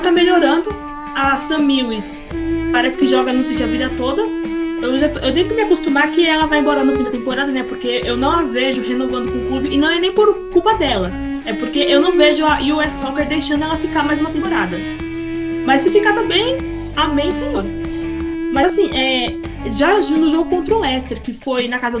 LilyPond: \new Staff \with { instrumentName = "viola" } { \time 4/4 \tempo 4 = 92 e'4 d'2~ d'8 e'8~ | e'8 fis'8 dis'4 e'2 | dis'2 gis'4 fis'4~ | fis'1~ |
fis'4 cis'8 dis'8 f'4 cis'4~ | cis'4 dis'4 e'8 dis'8 e'4~ | e'2 d'4 e'4~ | e'2 cis'2 | }